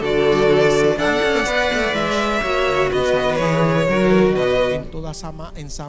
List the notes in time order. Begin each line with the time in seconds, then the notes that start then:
0.00 D3 F#4 A4 D5
0.96 D4 A4 D5 F#5
1.22 C#4
1.46 B3 B4
1.73 A3
1.93 G#3 E5
2.41 A#3 F#4 C#5
2.90 B3 B4 D#5
3.35 E3 G#4 C#5
3.88 F#3 F#4 A#4
4.34 B2 B4 D#5